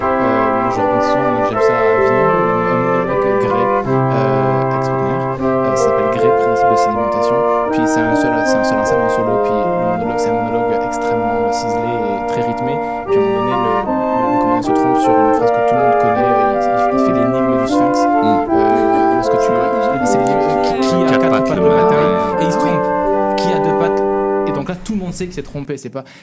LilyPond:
<<
  \new Staff \with { instrumentName = "flute" } { \time 4/4 \tempo 4 = 78 c''4 d''4 e''4 d''4~ | d''4 c''2 e''4 | f''4 d''4 g''2 | f''1~ |
f''4 ais''4 a''4 g''4 | f''4 g''8 f''8 e''4 f''4 | g''4 f''2 e''4 | d''4 c''4 b'2 | }
  \new Staff \with { instrumentName = "saxophone" } { \time 4/4 g'2 c''2 | b'4 g'2 c''4~ | c''4 ais'2 c''4~ | c''4 ais'2.~ |
ais'4 d''4 c''4 ais'8 c''8 | d''2~ d''8 c''8 b'8 a'8 | g'4 c''4 g'2 | a'2 g'2 | }
  \new Staff \with { instrumentName = "trombone" } { \time 4/4 e'4 d'4 a'2 | g'8 f'8 e'2 g'4 | f'2 dis'2~ | dis'4 d'2.~ |
d'4 g'8 f'8 dis'8 f'8 g'8 a'8 | ais'8 gis'8 g'2 f'4 | e'2 d'4 c'4 | a4 d'2. | }
  \new Staff \with { instrumentName = "tuba" } { \time 4/4 c'4 b4 a8 g8 f4 | g4 c2 c'8 ais8 | a4 ais4 dis'8 d'8 c'8 ais8 | gis8 f8 ais2.~ |
ais4 g4 c'8 d'8 dis'4 | ais4 b4 c'4 d'4 | e'4 a4 b4 c'4 | fis2 g2 | }
>>